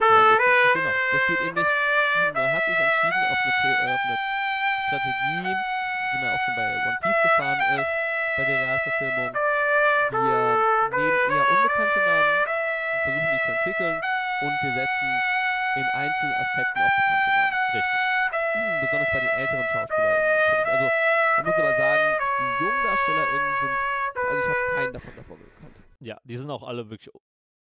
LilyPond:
\new Staff \with { instrumentName = "trumpet" } { \time 4/4 \tempo 4 = 77 a'8 b'8 c''4 d''4 e''4 | fis''4 g''2 fis''4~ | fis''4 e''8 fis''16 g''16 e''2 | d''4 a'4 b'8 cis''8 d''4 |
e''2 fis''2~ | fis''4. g''4 fis''4 e''8~ | e''4. dis''4 e''4 dis''8~ | dis''8 cis''2~ cis''8 b'4 | }